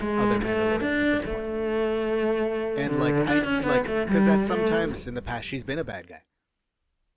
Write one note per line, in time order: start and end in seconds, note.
0.00 0.41 G#3
0.42 0.80 A3
0.80 1.21 D4
1.25 2.86 A3
2.86 3.27 D3
3.27 3.44 D4
3.44 3.62 C#4
3.62 3.83 B3
3.87 4.07 A3
4.08 4.48 G3
4.48 4.88 A3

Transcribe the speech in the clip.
other mandalorians at this point and like i like because that sometimes in the past she's been a bad guy